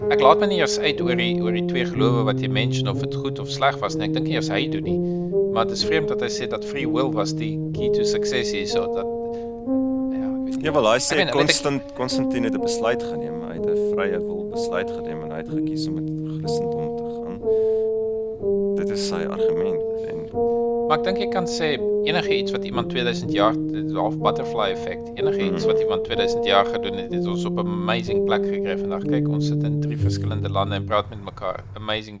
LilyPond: \new Staff \with { instrumentName = "tuba" } { \time 4/4 \tempo 4 = 62 gis4 f4 c4 cis4 | dis4 f8 g8 gis4 dis4 | gis4 ais4 c'4 cis'4~ | cis'8 c'8 ais4 gis4 ais4 |
dis4 ais4 a4 g4 | a4 ais4. gis8 g8 f8 | dis4 ais4 g8 a8 ais4 | f4 g4 d4 g,4 | }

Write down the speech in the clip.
ek laat my nie eers uit oor die oor die twee gelowe wat jy mention of dit goed of sleg was nie. Ek dink nie eers hy doen nie. Maar dit is vreemd dat hy sê dat free will was die key to success hierso dat ja, ek weet nie. Ja, wel hy sê konstant Konstantin het 'n besluit geneem, hy het 'n vrye wil besluit geneem en hy het gekies om met Christendom te gaan. Dit is sy argument en Maar ek dink jy kan sê enige iets wat iemand 2000 jaar half butterfly effek, enige iets mm. wat iemand 2000 jaar gedoen het, het ons op 'n amazing plek gekry vandag. Kyk, ons sit in drie verskillende lande en praat met mekaar. Amazing